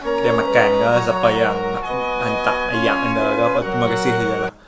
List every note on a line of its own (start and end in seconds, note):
0.00 0.48 A#3
0.00 0.90 C#4
0.00 0.45 C#5
0.00 1.82 A#5
0.45 0.92 G#3
0.45 0.89 B4
0.92 1.82 F#3
0.92 2.71 F#4
0.92 1.37 C#5
1.37 1.82 A#4
1.82 2.71 B3
1.82 2.73 D#5
1.82 3.61 G#5
2.71 3.60 C#4
2.71 3.61 F4
2.71 3.17 C#5
3.18 3.62 B4
3.61 4.49 F#3
3.61 4.49 F#4
3.61 4.49 A#4
3.61 4.49 F#5